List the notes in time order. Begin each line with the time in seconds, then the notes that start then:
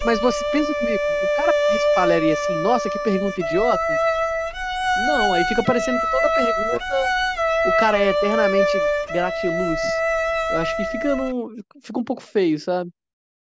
0.00 D5
3.40 E5
4.53 F#5
5.65 E5
6.80 F#5
7.36 E5
7.92 D5
9.08 E5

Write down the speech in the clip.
Mas você pensa comigo, o cara falaria assim, nossa, que pergunta idiota? Não, aí fica parecendo que toda pergunta o cara é eternamente gratiluz. Eu acho que fica, no, fica um pouco feio, sabe?